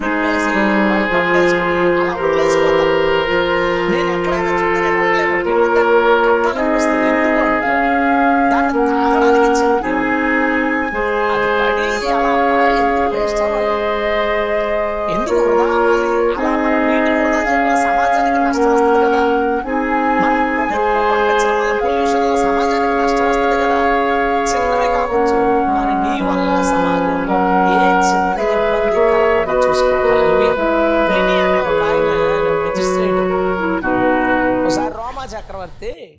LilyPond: <<
  \new Staff \with { instrumentName = "flute" } { \time 4/4 \tempo 4 = 55 c''1~ | c''4 cis''4 dis''4 f''4 | fis''4 gis''2 f''4 | dis''2 cis''4 dis''4 |
f''4 fis''4 gis''2 | f''2. fis''4 | gis''4 fis''4 e''4 dis''4 | e''8 dis''8 cis''2 b'4 | }
  \new Staff \with { instrumentName = "oboe" } { \time 4/4 gis'2 ais'2 | a'4 ais'4 gis'2 | ais'4 gis'4 c''4 cis''4 | c''2 ais'4 gis'4~ |
gis'4 ais'4 gis'4 c''4 | cis''1 | b'4 ais'4 b'8 cis''8 b'4~ | b'2~ b'8 ais'8 fis'4 | }
  \new Staff \with { instrumentName = "clarinet" } { \time 4/4 dis'4 f'4 g'4 f'4~ | f'2 dis'4 cis'4~ | cis'4 dis'4 gis'2~ | gis'2 f'4 dis'4 |
cis'2 dis'4 gis'4~ | gis'2. cis'4~ | cis'2 gis'4 fis'4 | e'8 fis'8 gis'4 fis'8. e'16 dis'4 | }
  \new Staff \with { instrumentName = "bassoon" } { \time 4/4 gis8 g8 f4 e4 f4~ | f4 ais4 c'4 cis'4 | ais4 c'4 gis4 cis'4 | gis2 ais4 c'4 |
cis'4 ais4 c'4 gis4 | cis'2~ cis'8 b8 ais8 gis8 | fis8 f8 fis4 gis8 ais8 b8 ais8 | gis8 fis8 e4 fis4 b,4 | }
>>